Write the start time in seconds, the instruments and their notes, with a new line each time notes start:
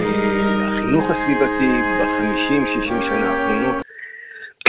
0.00 double bass G3, cello D#4, oboe A#4, flute D#5
0.97 double bass G#3, oboe G#4, flute C5
2.85 double bass A#3, cello C#4, oboe G4, flute C#5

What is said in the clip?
החינוך הסביבתי בחמישים, שישים שנה האחרונות,